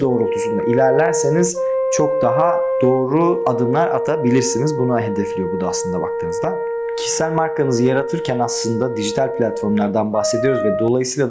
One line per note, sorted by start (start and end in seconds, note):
0.00 1.53 A#4
1.53 3.09 C5
3.11 10.12 A#4
10.12 10.88 D#5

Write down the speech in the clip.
doğrultusunda ilerlerseniz çok daha doğru adımlar atabilirsiniz. Buna hedefliyor bu da aslında baktığınızda. Kişisel markanızı yaratırken aslında dijital platformlardan bahsediyoruz ve dolayısıyla